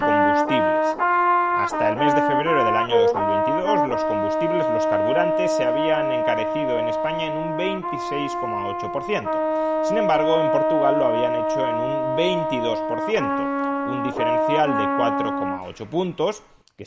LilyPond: \new Staff \with { instrumentName = "trombone" } { \time 4/4 \tempo 4 = 123 d'4 dis'4 f'4. dis'8 | d'4 f'4 ais8 dis'4 d'8 | dis'1~ | dis'1 |
f'2. dis'4~ | dis'1~ | dis'2. cis'4~ | cis'4 dis'4 cis'2 | }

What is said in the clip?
combustibles. Hasta el mes de febrero del año 2022, los combustibles, los carburantes, se habían encarecido en España en un 26,8%. Sin embargo, en Portugal lo habían hecho en un 22%, un diferencial de 4,8 puntos, que